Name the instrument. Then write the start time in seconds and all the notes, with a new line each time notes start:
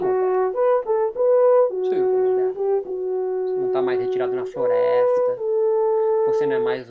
horn
0.00 F#4
0.54 B4
0.85 A4
1.15 B4
1.70 F#4
2.55 G4
2.85 F#4
4.53 B4
5.37 A4